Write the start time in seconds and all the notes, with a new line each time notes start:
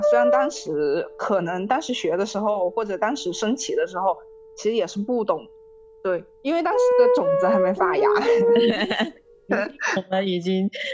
0.00 D5
0.51 A4
6.71 B4
7.21 C#5
7.77 F#4
7.97 G#4
8.24 A#4